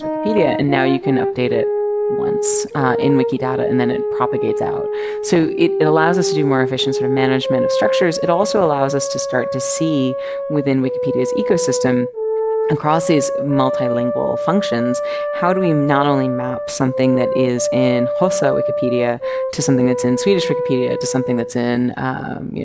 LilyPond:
\new Staff \with { instrumentName = "horn" } { \time 4/4 \tempo 4 = 89 dis'4 f'8 g'8 gis'2 | ais'4 gis'2. | g'2 gis'4 c''4 | cis''1 |
b'2 a'4 cis''4 | d''1~ | d''4 c''4 d''2~ | d''8 c''8 b'2. | }